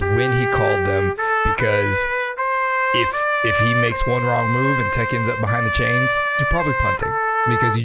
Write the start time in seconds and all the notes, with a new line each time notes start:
0.00 G4
1.17 A4
1.58 B4
2.37 C5
3.12 D5
3.90 C5
5.46 D5
6.59 C5
7.01 A4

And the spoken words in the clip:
when he called them because if if he makes one wrong move and Tech ends up behind the chains, you're probably punting because you